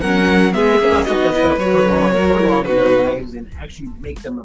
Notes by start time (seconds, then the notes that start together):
0.00 F#3 C#4 A#4 F#5
0.52 G#3 B3 G#4 E5
0.79 A#3 C#4
1.03 B3 D#4 F#4 D#5
1.33 E4 B4
1.57 F#3 F#4 C#5
1.88 C#4
2.11 F#4 A#4
2.38 E4
2.63 B2 D#4 F#4 B4